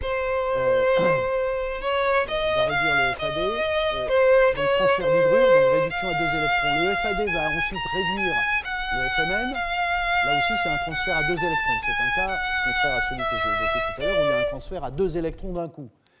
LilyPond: \new Staff \with { instrumentName = "violin" } { \time 4/4 \tempo 4 = 132 c''1 | cis''4 dis''4 f''4 dis''4~ | dis''4 c''4 cis''4 c''4~ | c''4 f''2. |
gis''4 ais''4 gis''4 fis''4~ | fis''4 f''2. | fis''4 a''4 gis''4 fis''4~ | fis''4 e''4.~ e''16 d''4~ d''16 | }